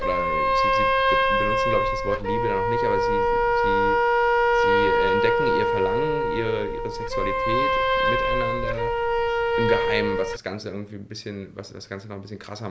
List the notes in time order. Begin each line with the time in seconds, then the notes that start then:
0.00 C5
2.23 A#4
7.10 C5
8.76 A#4